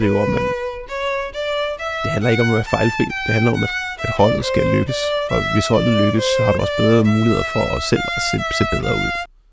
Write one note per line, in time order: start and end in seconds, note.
0.00 0.86 B4
0.88 1.32 C#5
1.33 1.77 D5
1.78 2.21 E5
2.21 2.65 F#5
2.66 3.09 A5
3.09 3.53 G5
3.53 3.97 F#5
3.97 4.19 E5
4.19 4.41 D5
4.41 4.85 C5
4.87 5.29 D5
5.29 5.73 E5
5.73 6.17 D5
6.17 6.59 C5
6.59 7.03 D5
7.04 7.93 E5
7.94 8.37 F5
8.37 8.82 E5
8.82 9.26 F5